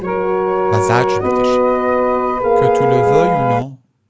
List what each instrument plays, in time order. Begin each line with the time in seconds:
0.00 tuba F#3, horn F#4, saxophone A#4, flute C#5
1.20 tuba B3, saxophone B4, flute D#5
2.40 tuba A#3, horn G#4, flute F5
3.03 tuba G#3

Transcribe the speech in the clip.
و زجر می‌کشه. که تو veuilles ou